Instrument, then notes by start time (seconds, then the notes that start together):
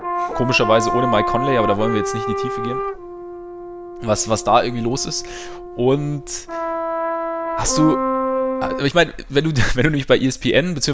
trombone
0.00 F4
0.31 E4
0.59 F4
1.78 G4
2.95 F4
6.48 E4
7.67 C4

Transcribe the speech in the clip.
Komischerweise ohne Mike Conley, aber da wollen wir jetzt nicht in die Tiefe gehen. Was, was da irgendwie los ist. Und hast du, ich meine, wenn du, wenn du nämlich bei ESPN bzw.